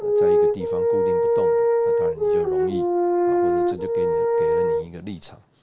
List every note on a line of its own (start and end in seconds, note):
0.00 0.54 G#4
0.59 2.17 A#4
2.17 2.44 G#4
2.44 2.69 F#4
2.69 3.76 F4
3.78 4.85 A#4